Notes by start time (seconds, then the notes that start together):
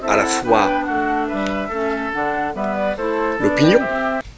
0.00 C4 E4 A4 E5
0.22 F#5
0.43 B3 D4 B4 G5
0.84 A3 F#4 F#5
1.27 G3 B4 E5
1.68 A3 C#4 A4
2.12 D3 D4 F#5
2.53 G3 B3 B4 E5
2.75 D5
2.96 A3 E4 A4 C5
3.38 B3 D4 D5
3.61 G4
3.80 C4 E5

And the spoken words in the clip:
à la fois l'opinion,